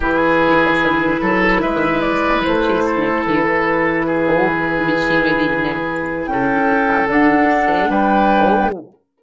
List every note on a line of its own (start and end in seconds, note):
0.00 1.19 E3
0.00 7.08 E4
0.00 1.20 G#4
0.00 1.60 B4
1.20 1.62 F#3
1.20 1.61 A4
1.60 2.44 G#3
1.60 2.83 B4
1.60 2.00 E5
2.00 2.41 D5
2.43 3.25 A3
2.43 3.24 C5
2.85 4.06 A4
3.25 6.27 E3
3.25 6.26 B4
4.06 6.29 G#4
6.26 7.08 C#4
6.26 7.90 A4
6.26 7.07 G5
7.08 8.70 D4
7.08 7.89 D4
7.08 7.91 F#5
7.89 8.70 G3
7.89 8.71 B4
7.89 8.72 G5